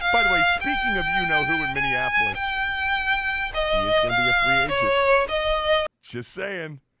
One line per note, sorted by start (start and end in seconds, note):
0.00 0.59 F5
0.60 1.75 G5
1.75 2.33 G#5
2.34 3.52 G5
3.54 4.09 D#5
4.09 4.68 F5
4.68 5.27 C#5
5.28 5.87 D#5